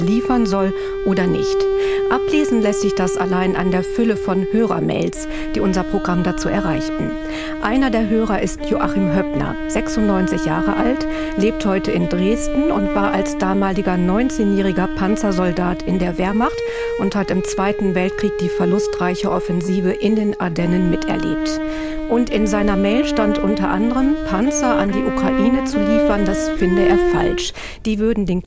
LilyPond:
\new Staff \with { instrumentName = "viola" } { \time 4/4 \tempo 4 = 70 g'1~ | g'2 dis'2~ | dis'2 d'4 dis'4~ | dis'2 d'2 |
dis'2. ais'4 | gis'1 | dis'2 d'2 | dis'8 d'8 c'4 d'8 dis'8 f'4 | }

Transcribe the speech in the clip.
liefern soll oder nicht. Ablesen lässt sich das allein an der Fülle von Hörermails, die unser Programm dazu erreichten. Einer der Hörer ist Joachim Höppner, 96 Jahre alt, lebt heute in Dresden und war als damaliger 19-jähriger Panzersoldat in der Wehrmacht und hat im Zweiten Weltkrieg die verlustreiche Offensive in den Ardennen miterlebt. Und in seiner Mail stand unter anderem, Panzer an die Ukraine zu liefern, das finde er falsch. Die würden den